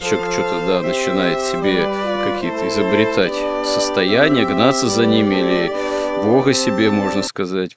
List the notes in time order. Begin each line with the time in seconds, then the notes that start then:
0.00 F3 A4 C5 F5
0.82 C4 G4 E5
1.60 G3 B4 D5
2.04 F4
2.40 A3 E4 A4 C5
3.21 B3 D4 G4 D5
4.04 C4 E5
4.85 G3 B3 D5
5.25 A3 C4
5.68 B3 D4
6.47 C4 A5
6.91 D4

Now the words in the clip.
человек что-то, да, начинает себе какие-то изобретать состояния, гнаться за ними, или Бога себе, можно сказать,